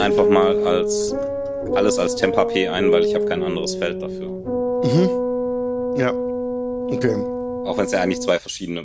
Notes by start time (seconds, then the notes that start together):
0.02 G#3
1.10 C#4
1.69 B3
2.20 A#3
2.78 G#3
3.34 F#3
4.45 B3